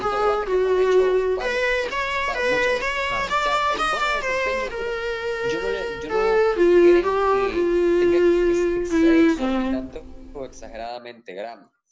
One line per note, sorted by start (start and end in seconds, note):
0.00 0.46 G#4
0.46 1.40 F#4
1.40 1.87 B4
1.91 2.34 C#5
2.34 2.81 B4
2.81 3.28 C#5
3.29 3.76 D5
3.78 3.99 D#5
3.99 4.21 D5
4.21 4.68 C5
4.70 6.09 A#4
6.09 6.56 A4
6.56 7.03 F4
7.03 7.50 G4
7.53 8.90 F4
8.90 9.37 E4
9.37 9.84 C4